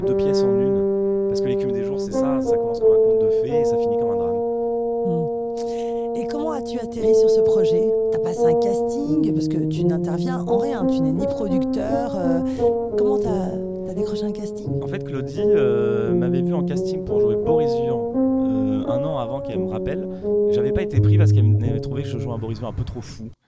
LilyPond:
\new Staff \with { instrumentName = "tuba" } { \time 4/4 \tempo 4 = 86 g2. c'8 ais8 | a4 ais2.~ | ais2 a2 | ais4 dis4 f4 ais8 c'8 |
cis'8 c'8 cis'8 c'8 ais8 gis8 fis4 | gis4 cis4 gis4 f4 | fis8 gis8 ais4 c'4 cis'4 | fis4 gis4 gis,4 cis4 | }